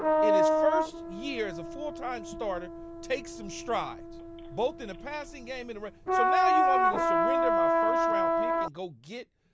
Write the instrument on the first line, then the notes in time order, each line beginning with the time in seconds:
trombone
0.00 D#4
0.86 E4
6.07 F#4
6.95 E4